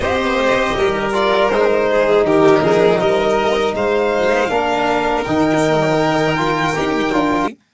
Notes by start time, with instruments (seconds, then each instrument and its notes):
0.00 tuba C4, trombone G4, violin C5 D#5
0.76 tuba G3, violin A#4
1.13 trombone F4, violin D5
1.49 tuba G#3, trombone D#4, violin C5
1.90 violin G#4
2.24 tuba D#3, violin G4 A#4
2.62 tuba F3, violin G#4
2.99 tuba G3, violin A#4 D#5
3.75 tuba G#3, violin C5 F5
4.49 tuba A#3, trombone D4, violin A#4
5.24 tuba D#3, trombone D#4, violin G5
6.36 trombone F4
6.75 tuba D#4, trombone G4
7.12 tuba D4, trombone F4